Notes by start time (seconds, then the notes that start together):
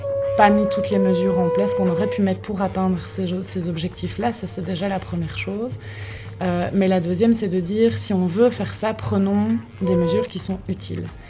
0.00 C#5
0.90 B4
2.22 A4
9.83 B4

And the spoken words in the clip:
pas mis toutes les mesures en place qu'on aurait pu mettre pour atteindre ces, objectifs-là. Ça, c'est déjà la première chose. Euh, mais la deuxième, c'est de dire, si on veut faire ça, prenons des mesures qui sont utiles